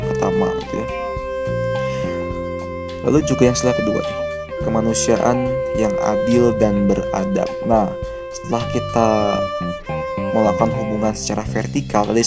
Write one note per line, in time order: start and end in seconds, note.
0.00 0.65 A4
0.65 3.20 C5
3.20 4.49 D5
4.49 8.51 C5
8.51 9.80 D5
9.85 11.14 C5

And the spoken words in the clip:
pertama gitu ya. Lalu juga yang sila kedua nih kemanusiaan yang adil dan beradab. Nah setelah kita melakukan hubungan secara vertikal tadi